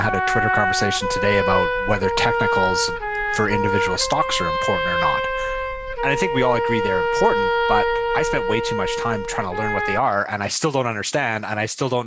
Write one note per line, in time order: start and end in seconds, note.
0.00 1.00 F#4
1.00 2.00 B4
2.01 3.00 A#4
3.00 3.49 G#4
3.49 3.99 A#4
3.99 5.96 C5
5.96 9.46 A#4
9.50 10.00 G#4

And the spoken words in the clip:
I had a Twitter conversation today about whether technicals for individual stocks are important or not. And I think we all agree they're important, but I spent way too much time trying to learn what they are, and I still don't understand, and I still don't